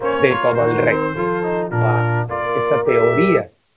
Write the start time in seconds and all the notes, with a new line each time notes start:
0.00 A#3 C#4 C5 C#5
0.29 F4 A#4
0.54 D#3 F#4 C5
0.87 C4
1.14 F3 F4 A4
1.43 D#4
1.69 A#2 D4 F4 A#4
2.29 A#3 F4 A#4 D5
2.85 A3 G4 E5
3.17 G3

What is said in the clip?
de todo el rey. Esa teoría